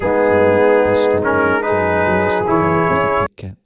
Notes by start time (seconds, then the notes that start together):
0.00 G#3 B3 D#4 G#4
1.22 C#4 A#4
1.62 D#4 G#4 B4
2.04 F#3
2.46 E3 E4 C#5
2.89 C#4